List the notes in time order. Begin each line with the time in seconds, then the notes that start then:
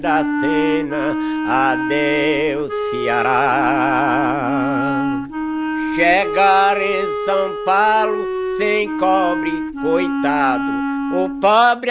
0.00 D4
0.86 D#4
2.66 G#4
3.50 D#4
4.38 C#4
5.29 D#4
6.18 G#4
7.95 F#4
8.82 D#4
9.73 C#4